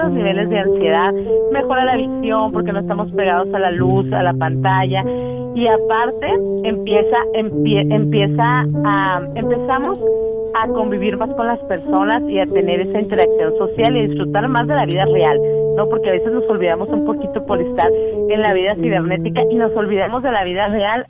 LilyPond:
\new Staff \with { instrumentName = "tuba" } { \time 4/4 \tempo 4 = 96 f4 g4 a8 b8 c'4 | f4 g4 c2 | b4 a4 g4 a4 | d2 d'8 cis'8 b4 |
a4 b4 cis'4 d'4 | g4 a4 d2 | a2. d'8 cis'8 | b8 a8 gis8 fis8 e4 a4 | }